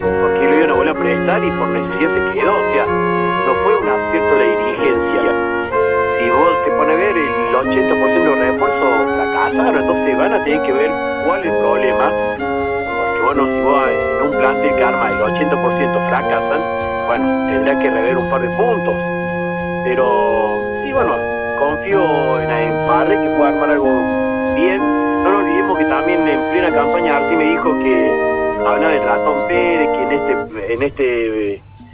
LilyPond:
<<
  \new Staff \with { instrumentName = "trumpet" } { \time 4/4 \tempo 4 = 63 fis'4 gis'4 ais'8 c''8 cis''4 | c''4 ais'4 c''4 cis''4 | dis''4 f''8 fis''8 gis''4 fis''4 | gis''4 f''4 e''4 f''4 |
gis''4 g''4. gis''4.~ | gis''2. g''4~ | g''4 gis''2 g''4 | f''4 dis''4 f''2 | }
  \new Staff \with { instrumentName = "horn" } { \time 4/4 cis'2 fis'8 gis'4 ais'8 | gis'4 f'4 c''4. ais'8 | gis'2. cis''4 | c''4 gis'8 ais'8 c''2~ |
c''4 cis''4 c''2~ | c''2 d''4 ais'4~ | ais'4 c''4 ais'2~ | ais'8 gis'8 g'4 c''4 ais'8 gis'8 | }
  \new Staff \with { instrumentName = "trombone" } { \time 4/4 ais4 cis'4. dis'8 f'4 | dis'4 cis'4 f'2 | dis'4 cis'4 dis'4 cis'4 | dis'4 cis'8 f'8 g'4 c'4 |
f'2 e'4 f'4~ | f'2. dis'4~ | dis'2 f'4 dis'4 | d'4 dis'2 d'4 | }
  \new Staff \with { instrumentName = "tuba" } { \time 4/4 fis4 f4 fis4 f8 fis8 | gis4 ais4 a4 ais4 | c'4 cis'4 c'4 ais4 | gis4 cis'4 c'8 ais8 gis8 g8 |
f4 ais4 c'4 f4~ | f4 gis4 ais4 dis4 | dis'8 d'8 c'4 d'4 dis'4 | ais4 c'8 ais8 gis4 ais4 | }
>>